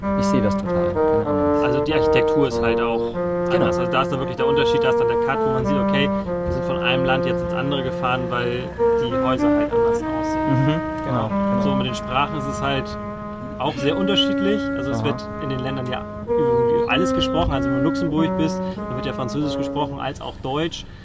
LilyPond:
\new Staff \with { instrumentName = "bassoon" } { \time 4/4 \tempo 4 = 96 g4 f8 dis8 d4 dis4 | ais,4 f2 ais4~ | ais8 a8 g4 f2~ | f2 ais8 c'8 d'8 ais8 |
dis'2 g4 gis4~ | gis2 cis'2 | gis2 ais4 c'4 | cis'4 fis4 gis4 cis4 | }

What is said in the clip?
Ich sehe das total, keine Ahnung. Also die Architektur ist halt auch Genau. anders. Also da ist dann wirklich der Unterschied, da ist dann der Cut, wo man sieht, okay, wir sind von einem Land jetzt ins andere gefahren, weil die Häuser halt anders aussehen. Mhm, genau, genau. So mit den Sprachen ist es halt auch sehr unterschiedlich. Also es Aha. wird in den Ländern ja irgendwie alles gesprochen. Also wenn du in Luxemburg bist, dann wird ja Französisch gesprochen als auch Deutsch.